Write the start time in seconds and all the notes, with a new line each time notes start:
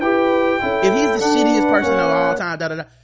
0.00 E4 G4 B4 G5
0.60 C#4 E4 A4
1.19 D4 F#5
1.50 B4
1.78 A#3 C#4 C#5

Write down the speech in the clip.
If he's the shittiest person of all time, da, da, da,